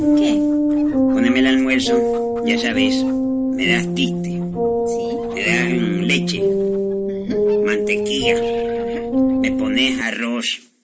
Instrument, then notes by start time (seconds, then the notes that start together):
tuba
0.00 D4
0.92 C4
1.85 A#3
2.73 C4
3.63 F3
4.55 A#3
5.45 F3
6.36 G3
7.29 G#3
8.21 A#3
9.11 C4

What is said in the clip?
¿Qué? poneme el almuerzo. Ya sabes, me das tiste, Sí. me das mm, leche, mantequilla, Ajá. me pones arroz,